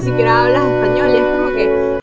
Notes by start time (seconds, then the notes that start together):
0.00 B2 D4 F#4 B4
1.03 B3
1.51 A3 C#4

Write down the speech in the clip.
siquiera hablas español y es como que,